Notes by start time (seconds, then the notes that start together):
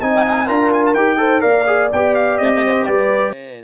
0.00 C4 D#4 D#5 G#5
0.46 D4 F4 A#4 A#5
0.72 G#5
0.85 A5
0.94 D#4 G4 G5
1.17 A4 C5
1.40 A#3 A#4 D5 F5
1.67 G#4
1.92 B3 G4 G5
2.14 F5
2.37 C4 D#5
2.64 C5
2.85 G3 B4 D5